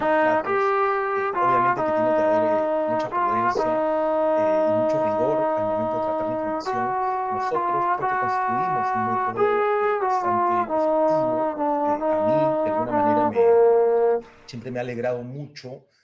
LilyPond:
\new Staff \with { instrumentName = "trombone" } { \time 4/4 \tempo 4 = 135 dis'4 g'2 f'4 | dis'2. f'4 | dis'1~ | dis'2. fis'4~ |
fis'4 f'4 fis'2~ | fis'4 gis'4. fis'8 f'4 | dis'2 d'4 dis'4~ | dis'4 d'4 ais2 | }